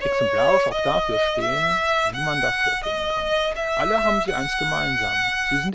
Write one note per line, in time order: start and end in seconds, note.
0.00 0.71 C#5
0.71 1.40 D#5
1.40 2.12 E5
2.13 2.82 F#5
2.82 3.54 D#5
3.55 4.27 E5
4.27 5.69 F#5